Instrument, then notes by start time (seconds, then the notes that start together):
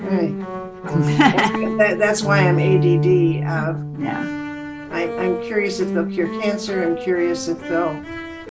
double bass
0.00 G3
0.41 F#3
0.90 D3
1.35 A3
2.22 D3
4.01 D4
4.92 A#3
5.80 G3
6.24 A3
6.70 B3
7.15 C4
7.60 D4
8.03 E4